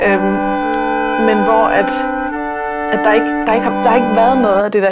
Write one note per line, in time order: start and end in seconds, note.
0.00 0.58 G3
0.00 4.61 D4
0.00 2.31 B4
0.00 2.31 G5
0.59 1.17 A3
1.18 1.73 B3
1.73 2.31 C4
2.31 3.47 D4
2.31 3.46 A4
2.31 3.46 F#5
3.46 4.61 G3
3.46 4.61 B4
3.46 4.61 G5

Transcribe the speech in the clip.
Øhm, men hvor at, at der, ikke, der, ikke har, der har ikke været noget af det der.